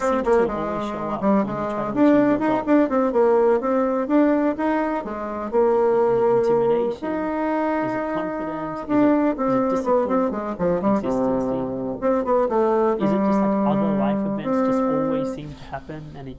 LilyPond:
\new Staff \with { instrumentName = "bassoon" } { \time 4/4 \tempo 4 = 125 c'8 ais8 gis4. g8 gis4 | d'4 dis'8 d'8 c'8 ais4 c'8~ | c'8 d'4 dis'4 gis4 ais8~ | ais2~ ais8 dis'4.~ |
dis'2~ dis'8 d'4 c'8~ | c'8 b8 c'8 gis8 f8 g8 c4~ | c4 c'8 b8 a4 g4~ | g2 c'2 | }